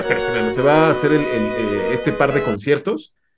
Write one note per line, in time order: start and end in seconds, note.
0.00 0.55 A#3
0.00 2.02 F#4
0.00 0.54 C#5
0.00 0.56 F#5
0.55 1.74 B3
0.55 2.56 B4
0.55 2.30 D#5
1.74 2.01 A#3
2.02 2.56 G#3
2.02 2.56 G#4
2.30 2.56 E5